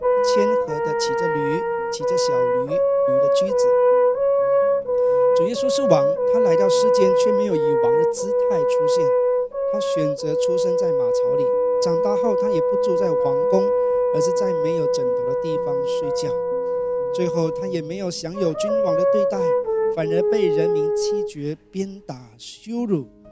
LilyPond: \new Staff \with { instrumentName = "horn" } { \time 4/4 \tempo 4 = 90 b'4 ais'2 b'4 | cis''4~ cis''16 b'4 cis''4 b'8.~ | b'16 cis''4 b'2 ais'8.~ | ais'16 b'2 cis''4 b'8.~ |
b'1~ | b'1~ | b'2.~ b'8 cis''16 dis''16 | cis''4 b'8 a'8 gis'2 | }